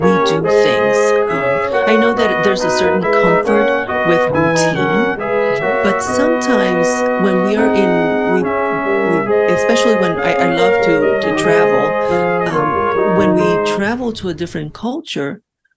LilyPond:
<<
  \new Staff \with { instrumentName = "trumpet" } { \time 4/4 \tempo 4 = 139 cis''4 dis''2 e''4 | fis''4 dis''4 b'4 e''4 | fis''4 dis''4 gis''4 fis''4 | e''2 dis''2~ |
dis''4. fis''2 e''8~ | e''4. dis''2 f''8~ | f''4. dis''2~ dis''8 | f''8. dis''16 cis''2 c''4 | }
  \new Staff \with { instrumentName = "horn" } { \time 4/4 gis'8 g'8 c''2 cis''4~ | cis''4 b'4 fis'4 b'4 | cis''4 b'2 ais'4 | b'4 cis''4 b'2~ |
b'4. gis'2~ gis'8~ | gis'8 ais'4 c''2 cis''8~ | cis''2~ cis''8 c''4.~ | c''4 ais'2 gis'4 | }
  \new Staff \with { instrumentName = "trombone" } { \time 4/4 cis'4 gis'2. | fis'2 dis'4 e'8 dis'8 | cis'4 fis'4 e'8 dis'8 cis'4 | gis'4 fis'2.~ |
fis'4. dis'2 cis'8~ | cis'4. gis'2~ gis'8~ | gis'8 ais'4. gis'16 g'16 gis'4.~ | gis'4 f'4 dis'2 | }
  \new Staff \with { instrumentName = "tuba" } { \time 4/4 ais4 gis2 cis'4 | ais4 b4. ais8 gis4 | ais4 b4 e4 fis4 | gis4 ais4 b2~ |
b4. c'2 cis'8~ | cis'8 g4 gis2 cis'8 | c'8 ais8 gis8 g8 dis8 gis4. | f4 ais8 gis8 g8 dis8 gis4 | }
>>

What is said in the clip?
we do things. Um, I know that there's a certain comfort with routine, Mm-hmm. but sometimes when we are in we we especially when I, I love to to travel, um, when we travel to a different culture,